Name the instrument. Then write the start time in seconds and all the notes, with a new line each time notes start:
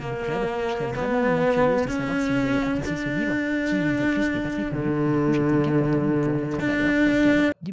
cello
0.00 A#3
0.95 B3
1.87 C#4
2.85 D4
4.72 D3
6.59 D4